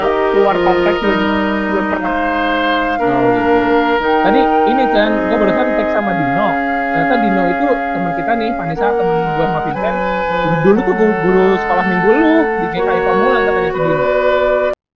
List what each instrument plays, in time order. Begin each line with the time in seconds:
0.00 bassoon D#3, clarinet G4, oboe A#4, flute D#5
0.49 bassoon F3, clarinet F4
1.00 bassoon G3, clarinet D#4
2.00 bassoon G#3, oboe C5, flute F5
2.99 bassoon A#3, clarinet D4, oboe A#4
3.99 bassoon D#3, clarinet D#4, flute G5
5.00 bassoon C4, oboe G#4, flute D#5
5.98 clarinet C#4, bassoon C#4, flute F5
8.74 bassoon A#3, oboe A#4, flute F#5
9.23 bassoon G#3
9.73 bassoon F#3, oboe B4, flute G#5
10.28 bassoon F3
10.73 bassoon F#3, oboe A4, flute F#5
11.26 bassoon G#3
11.76 bassoon A3
12.74 bassoon A#3, clarinet F#4, oboe C#5
13.71 bassoon B3, oboe B4
13.78 flute D5